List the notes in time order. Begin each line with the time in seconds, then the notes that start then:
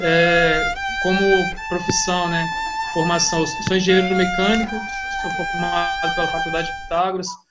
0.00 F5
0.75 G5
1.56 A5
3.87 F5
4.68 G5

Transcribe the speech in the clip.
É, como profissão, né? Formação, sou engenheiro mecânico, sou formado pela Faculdade de Pitágoras,